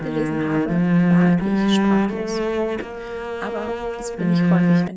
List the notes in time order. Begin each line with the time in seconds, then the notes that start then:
0.00 D#3
0.68 F3
1.40 G3
2.09 A3
2.81 A#3
4.17 F3